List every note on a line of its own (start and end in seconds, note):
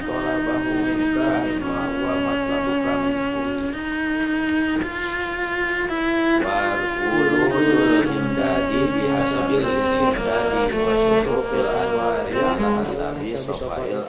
0.00 1.61 D#4
1.61 3.73 C#4
3.73 4.80 D#4
4.82 5.88 F4
5.88 6.42 E4
6.43 7.50 F4
7.50 8.04 D#4
8.04 9.62 C#4
9.62 10.15 C4
10.16 10.70 A#3
10.71 11.25 A3
11.25 12.32 A#3
12.33 12.57 C4
12.57 12.84 G#3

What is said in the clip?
talabahu minka mimma huwa matlabuka minhu. War urudul imdadi bihasabil istimdadi wa syurukil anwari ala hasabi sofail